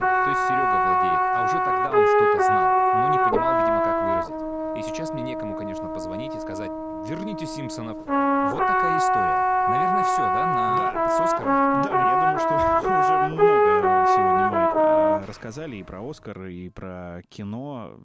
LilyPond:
\new Staff \with { instrumentName = "trombone" } { \time 4/4 \tempo 4 = 126 fis'1 | gis'4 fis'2 e'4~ | e'4 dis'2.~ | dis'1~ |
dis'4 cis'4 fis'2~ | fis'2. e'4 | cis'4 fis'4 e'4 fis'4 | gis'4 fis'4. e'8 dis'4 | }